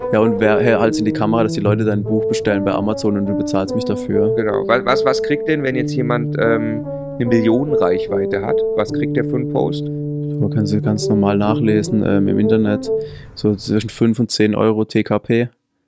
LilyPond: \new Staff \with { instrumentName = "tuba" } { \time 4/4 \tempo 4 = 147 b8 ais8 gis4 dis4 e4 | a,4 a4 d'4 cis'4 | d'4 b4 a4 g4 | a2 d4.~ d16 d'16~ |
d'8. cis'4 b4 a4 g16~ | g8. a4 d2~ d16~ | d2~ d8 fis8 g4 | d8 e8 fis8 d8 g8 a8 c'8 a8 | }